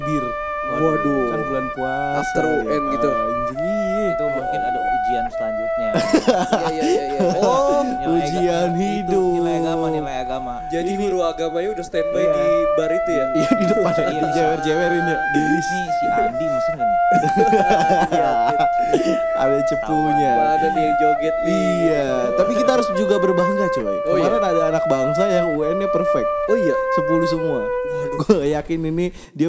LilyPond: \new Staff \with { instrumentName = "flute" } { \time 4/4 \tempo 4 = 68 d''2 fis''4 d''4 | e''4 fis''4 e''4 fis''4~ | fis''1~ | fis''4. d''4 e''4. |
fis''8 g''4. f''8 e''8 f''8 g''8~ | g''8 f''4 e''4 g''4 f''8 | e''4 d''4 c''4 d''4 | e''4 d''4 c''4 b'4 | }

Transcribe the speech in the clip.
beer Waduh. kan bulan puasa After UN gitu. anjing iya Itu mungkin ada ujian selanjutnya. Iya iya iya iya. Oh, Nilai aga- Ujian itu hidup. Nilai agama, nilai agama. jadi guru agamanya udah standby Iya. di bar itu ya? iya di depan ya Iya, di jewer jewerin ya di list Nih si Andi mesen gak nih? ada cepunya Mana nih yang joget nih? iya tapi kita harus juga berbangga coy Oh, kemarin ada anak bangsa yang UN-nya perfect Oh iya. 10 semua. Gue yakin ini dia